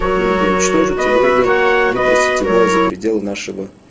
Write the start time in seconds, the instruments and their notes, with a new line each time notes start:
0.00 bassoon F#3, clarinet F#4, viola A#4, trumpet C#5
0.96 bassoon B3, viola B4, trumpet D#5
1.22 trumpet E5
1.44 bassoon A#3, viola C#5, trumpet F#5
1.94 bassoon B3, viola B4, trumpet D#5
2.43 bassoon F#3, viola A#4, trumpet C#5
2.69 clarinet E4